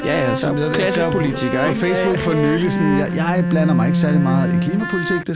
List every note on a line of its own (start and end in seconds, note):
0.00 0.42 C4
0.42 1.28 B3
1.32 1.75 C4
1.75 2.15 A#3
2.15 2.58 A3
2.62 3.06 G3
3.06 4.79 F3
4.79 5.23 F4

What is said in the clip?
Ja, ja, så Som jeg- jeg klassisk skrev politiker. På, på ikke? Facebook Ja, for nylig, sådan, jeg, jeg blander mig ikke særlig meget i klimapolitik, det